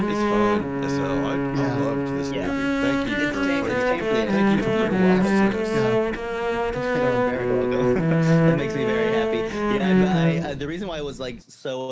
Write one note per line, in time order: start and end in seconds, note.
0.00 0.60 G#3
0.60 2.43 C#3
2.45 3.06 C#4
3.08 3.34 D4
3.34 3.64 C#4
3.68 3.98 B3
3.99 4.27 A3
4.27 4.58 G3
4.60 4.91 A3
4.91 5.21 F#3
5.21 5.51 G3
5.52 6.13 A3
6.14 6.73 A#3
6.73 7.34 B3
7.36 7.97 B2
7.98 8.58 E3
8.58 9.50 A3
9.51 9.80 G#3
9.80 10.11 F#3
10.12 10.42 E3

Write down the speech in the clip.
it's fun as hell. I, I loved this Yeah. movie. Tame you It's for tame- bringing. it's tame for the- thank you for bringing this welcome. to us. Yeah. You're very welcome. that makes me very happy. Yeah, but I, uh, the reason why it was like so